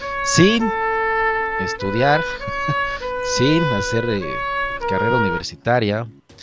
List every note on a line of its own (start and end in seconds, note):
0.00 0.59 C#5
0.59 1.79 A4
1.79 2.39 B4
2.39 2.99 C#5
3.00 4.20 B4
4.20 4.80 C#5
4.80 5.40 A#4